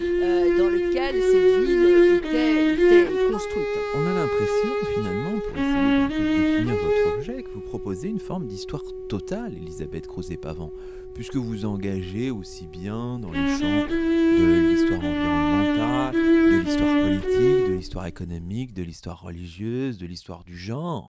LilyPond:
\new Staff \with { instrumentName = "viola" } { \time 4/4 \tempo 4 = 108 f'2 fis'4 f'4 | dis'4 f'8 fis'8 gis'2~ | gis'2 cis'4 dis'4 | gis'4 fis'2.~ |
fis'1~ | fis'1 | cis'8 d'8 e'2 d'4~ | d'4 e'4 d'4 fis'4 | }